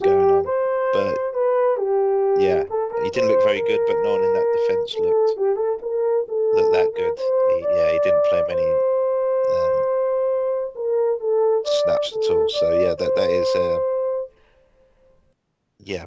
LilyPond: \new Staff \with { instrumentName = "horn" } { \time 4/4 \tempo 4 = 134 g'4 c''2 b'4 | g'2 a'8 ais'8 c''4 | ais'2. a'4 | g'8 a'8 ais'4 a'4. ais'8 |
c''4 d''2 c''4~ | c''1 | ais'4 a'4 d''4 a'4 | d''4 c''2. | }